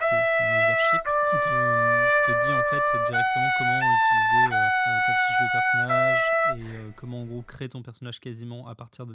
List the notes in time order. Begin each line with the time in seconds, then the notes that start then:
0.00 E5
1.05 D5
3.12 F#5
3.81 A5
4.50 F#5
5.88 E5